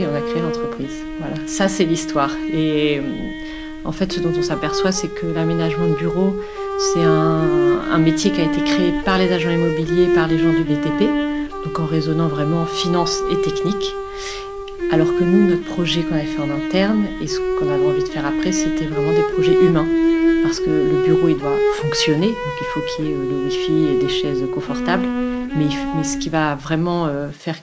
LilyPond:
\new Staff \with { instrumentName = "viola" } { \time 4/4 \tempo 4 = 73 ais4 dis'2.~ | dis'4 f'8 g'8 gis'2 | g'4 f'8 dis'8 d'4 ais'4 | f'8 e'8 d'4 g'2~ |
g'2 f'4 dis'4~ | dis'4 fis'4 dis'4 gis'8 fis'8 | e'4 fis'4 gis'8 ais'8 b'4 | fis'2 b4 cis'4 | }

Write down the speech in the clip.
et on a créé l'entreprise. Voilà, ça c'est l'histoire. Et en fait, ce dont on s'aperçoit, c'est que l'aménagement de bureaux, c'est un, un, métier qui a été créé par les agents immobiliers, par les gens du BTP, donc en raisonnant vraiment finance et technique. Alors que nous, notre projet qu'on avait fait en interne et ce qu'on avait envie de faire après, c'était vraiment des projets humains. Parce que le bureau, il doit fonctionner, donc il faut qu'il y ait euh, le Wi-Fi et des chaises confortables. Mais, mais ce qui va vraiment euh, faire